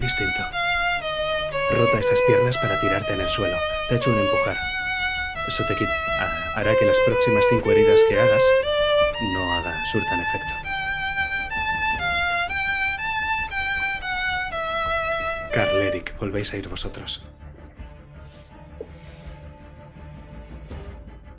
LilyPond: \new Staff \with { instrumentName = "violin" } { \time 4/4 \tempo 4 = 120 fis''4 f''4 dis''4 cis''4 | b'4 e''4 dis''2 | cis''4 fis''4.~ fis''16 e''4~ e''16~ | e''4~ e''16 c''4 b'4 a'8.~ |
a'16 c''4 d''4 ais''4 a''8.~ | a''4~ a''16 g''4.~ g''16 a''4 | f''4 g''4 a''4 g''4 | fis''4 e''2 d''4 | }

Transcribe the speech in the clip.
distinto. Rota esas piernas para tirarte en el suelo. Te ha hecho un empujar. Eso te hará que las próximas cinco heridas que hagas no haga surtan efecto. Carl, Eric, volvéis a ir vosotros.